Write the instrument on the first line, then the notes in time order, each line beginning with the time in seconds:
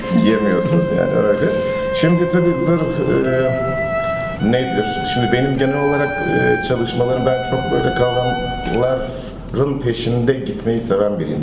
violin
0.00 C5
3.25 E5
4.39 F#5
5.57 G5
6.74 F#5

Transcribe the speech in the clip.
giyemiyorsunuz yani öyle. Şimdi tabii zırh e, nedir? Şimdi benim genel olarak e, çalışmalarım ben çok böyle kavramların peşinde gitmeyi seven biriyim.